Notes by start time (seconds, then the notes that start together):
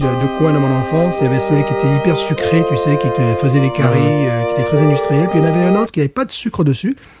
0.00 C4 G4 C5 D#5
1.15 G3 A#4
2.34 A3 F4 C5
3.54 A#3 A#4 D5
4.69 A3 G4
5.28 G3 D#5